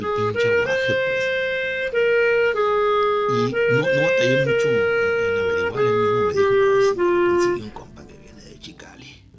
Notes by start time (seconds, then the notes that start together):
0.00 G#4
0.34 A#4
0.66 C5
1.92 A#4
2.54 G#4
3.52 A#4
3.83 C5
4.46 A#4
5.74 G#4
6.34 G4
6.95 F4